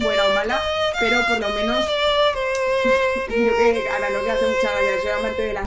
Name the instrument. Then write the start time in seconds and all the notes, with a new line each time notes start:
violin
0.00 D5
0.49 D#5
0.93 F5
1.41 D#5
1.87 D5
2.34 C5
3.29 A#4
3.73 C5